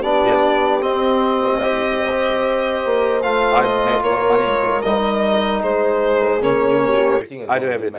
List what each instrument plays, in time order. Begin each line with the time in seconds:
0.00 bassoon B3, trombone D4, horn G4, violin D5
0.80 trombone C4, bassoon C4, violin D#5
1.61 trombone G4, horn C5
2.85 bassoon A#3
3.22 bassoon A3, trombone F4, violin F5
3.62 violin D#5
4.02 bassoon A#3, horn A#4, violin C#5
4.45 bassoon G#3
4.82 bassoon G3, trombone D#4, violin D#5
5.61 bassoon G#3, horn G#4, violin C5
6.41 bassoon A#3, trombone C#4, violin C#5
6.84 horn G4